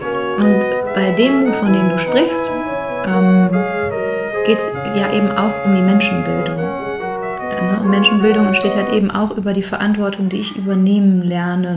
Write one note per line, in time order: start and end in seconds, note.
0.00 0.42 A#3
0.00 0.39 C#4
0.00 0.82 F#4
0.00 0.41 C#5
0.39 1.21 B3
0.39 0.82 B3
0.39 0.82 D#5
0.82 1.23 G#3
0.82 1.23 G#4
0.82 1.45 E5
1.23 1.64 F#3
1.23 1.44 C#4
1.23 1.65 A4
1.45 1.65 D#4
1.45 1.65 F#5
1.65 2.06 E3
1.65 2.07 E4
1.65 2.64 B4
1.65 2.06 G#5
2.06 2.25 B3
2.06 2.27 D#4
2.06 2.27 F#5
2.25 2.46 E4
2.25 3.10 E4
2.25 3.07 G#5
2.46 2.67 D#4
2.64 2.88 C#4
2.64 4.28 C#5
2.88 3.08 B3
3.07 3.51 A#3
3.07 3.51 F#4
3.07 3.48 F#5
3.52 3.93 G#3
3.52 3.90 G#4
3.52 3.90 F5
3.90 4.30 F#3
3.90 4.31 A#4
3.90 4.72 D#5
4.30 4.71 G#3
4.30 6.59 G#4
4.30 4.73 C5
4.72 6.16 C#3
4.72 6.98 C#5
4.72 6.57 F5
6.16 6.35 C#4
6.35 6.55 B3
6.55 6.76 A#3
6.55 6.99 C#4
6.55 7.18 F#5
6.80 7.00 G#3
6.98 7.40 F#3
6.98 7.81 F#4
6.98 7.39 A#4
7.21 7.39 E5
7.39 8.22 B3
7.39 7.80 B4
7.39 7.80 D#5
7.80 8.19 F4
7.80 8.22 G#4
7.80 8.21 C#5
8.19 8.43 A#3
8.19 9.01 F#4
8.19 8.62 F#5
8.27 8.84 C#5
8.44 8.63 F#3
8.62 9.04 B3
8.62 9.03 D#5
8.84 9.04 B4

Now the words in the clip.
Und bei dem Mut, von dem du sprichst, ähm, geht es ja eben auch um die Menschenbildung. Ja, ne? Und Menschenbildung entsteht halt eben auch über die Verantwortung, die ich übernehmen lerne.